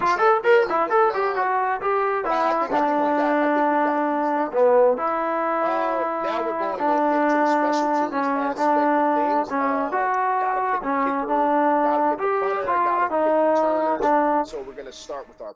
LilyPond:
\new Staff \with { instrumentName = "trombone" } { \time 4/4 \tempo 4 = 133 f'8 a'8 ais'8 e'8 a'8 g'8 fis'4 | g'4 e'4 d'2~ | d'2 b4 e'4~ | e'2. d'4~ |
d'2 cis'4 d'4~ | d'4 cis'4 fis'2 | cis'4 d'2 g'4 | f'4 dis'2 d'4 | }